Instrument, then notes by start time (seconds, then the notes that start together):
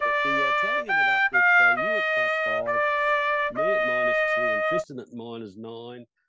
trumpet
0.00 D5
0.87 G5
1.32 F5
1.76 D#5
2.66 D5
3.55 D#5